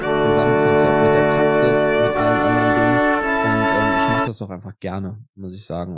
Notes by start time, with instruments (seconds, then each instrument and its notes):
0.00 cello D3, trombone A3, trumpet F#4, violin D5
2.13 cello D4, trombone F#4, trumpet A4
3.21 cello C#4, trombone E4, violin A5